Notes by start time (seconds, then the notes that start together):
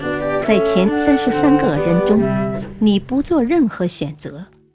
0.00 B3 D4 F#4 D5
0.21 D4 G4
0.42 A3 C#4 A4 E5
0.87 D4 F#5
1.28 D3 C4
1.73 G3 B3 G4 D5
2.15 C3 G3 E5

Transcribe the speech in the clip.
在前三十三个人中，你不做任何选择，